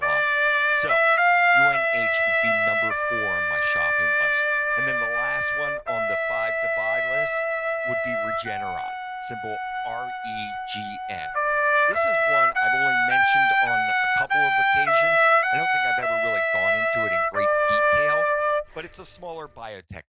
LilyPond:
\new Staff \with { instrumentName = "trumpet" } { \time 4/4 \tempo 4 = 103 d''4. e''8 f''4 e''4~ | e''4 d''2.~ | d''2 e''2~ | e''2~ e''8 fis''4.~ |
fis''2.~ fis''8 d''8~ | d''8 e''4 fis''4 g''4 fis''8~ | fis''8 g''4 e''4 fis''4 e''8~ | e''4.~ e''16 d''2~ d''16 | }